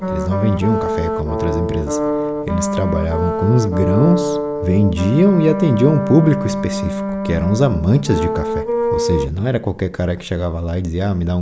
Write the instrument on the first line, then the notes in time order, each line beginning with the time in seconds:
bassoon
0.00 F#3
0.29 G3
0.60 A3
1.25 A2
1.84 D3
2.45 G3
3.09 A3
3.69 D3
4.95 G3
8.04 A3
8.64 A#3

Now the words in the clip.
Eles não vendiam café como outras empresas. Eles trabalhavam com os grãos vendiam e atendiam um público específico, que eram os amantes de café. Ou seja, não era qualquer cara que chegava lá e dizia, ah, me dá um